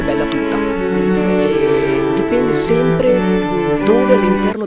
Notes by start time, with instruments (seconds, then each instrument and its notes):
0.00 cello A3, viola C#4, violin E4 A4
0.38 cello G#3
0.74 cello F#3, violin F#4
1.14 viola D4
1.50 cello C#3, viola E4, violin G4
2.27 cello D3, violin F#4
2.66 cello E3, violin G4
3.02 cello F#3, viola D4, violin A4
3.43 cello D3
3.79 cello G3, violin G4 B4
4.35 violin F#4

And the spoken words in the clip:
è bella tutta. Mm, e dipende sempre mm, dove all'interno